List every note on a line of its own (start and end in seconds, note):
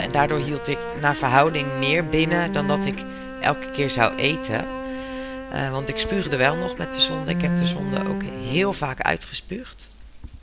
0.00 0.48 A#2
0.48 0.97 A#3
0.98 1.23 D#4
1.23 1.47 D4
1.49 1.97 C4
1.97 2.43 D#3
2.43 2.93 G3
2.95 5.76 C4
5.76 6.25 A3
6.27 6.77 B3
6.78 7.27 C4
7.27 7.76 F3
7.76 8.25 G3
8.26 8.75 C3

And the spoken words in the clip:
En daardoor hield ik naar verhouding meer binnen dan dat ik elke keer zou eten. Uh, want ik spuugde wel nog met de zonde. Ik heb de zonde ook heel vaak uitgespuugd.